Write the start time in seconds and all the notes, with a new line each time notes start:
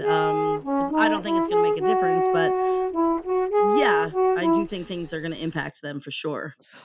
0.00 G#4
0.62 C#4
0.90 D#4
1.23 E4
1.48 G#4
1.76 F#4
2.91 E4
3.23 F#4
3.48 G#4
4.11 F#4
4.38 E4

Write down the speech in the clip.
um it's- i don't think it's going to make a difference but yeah i do think things are going to impact them for sure